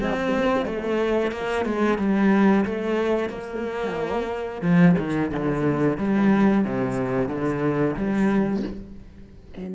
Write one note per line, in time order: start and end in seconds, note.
0.00 0.65 C4
0.65 1.32 A3
1.32 1.65 A#3
1.65 1.98 G#3
1.98 2.65 G3
2.65 3.29 A3
3.29 4.62 A#3
4.62 4.95 F3
4.98 5.31 D#3
5.31 5.97 D3
5.98 6.64 G3
6.64 7.28 C3
7.28 7.95 D3
7.96 8.62 G3